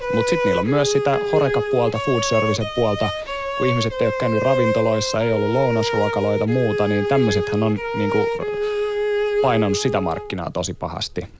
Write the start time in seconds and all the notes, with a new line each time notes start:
0.00 B4
0.66 G#4
1.93 C#5
2.60 D#5
3.26 C#5
3.89 C5
5.17 A#4
6.46 G#4
7.76 A#4
8.40 G#4